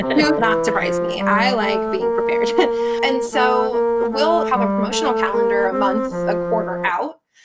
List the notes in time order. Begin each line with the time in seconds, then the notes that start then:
0.00 C3
0.20 D3
0.39 E3
0.79 F3
1.18 G3
1.59 A3
1.99 A#3
3.31 A3
3.70 A#3
4.11 A3
4.54 G3
4.89 A3
5.31 A#3
5.70 C4
6.11 F3